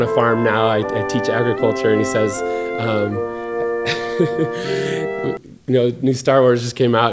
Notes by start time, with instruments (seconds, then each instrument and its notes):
0.00 tuba A3, trombone E4, horn A4, trumpet C5
0.78 tuba B3, trombone D4, horn G4, trumpet D5
1.56 tuba C4, trombone C4, trumpet E5
2.32 tuba A3, horn F4, trumpet F5
3.10 trombone A#3, tuba A#3, trumpet D5
4.64 tuba G3, horn G4, trumpet E5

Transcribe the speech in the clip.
a farm now. I, I teach agriculture, and he says, um, you know, new Star Wars just came out.